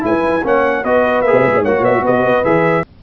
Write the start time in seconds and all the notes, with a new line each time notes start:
0.00 E4 B4 G#5
0.43 A#3 C#4 C#5 F#5
0.83 B3 F#4 B4 D#5
1.21 A#3 G#4 E5
1.44 G#3
1.61 A#3 F#4 C#5 F#5
1.84 E5
2.01 B3 B4 D#5
2.44 E3 G#4 E5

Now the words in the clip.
dos monedas. ¿Y cuál es la idea de todo esto?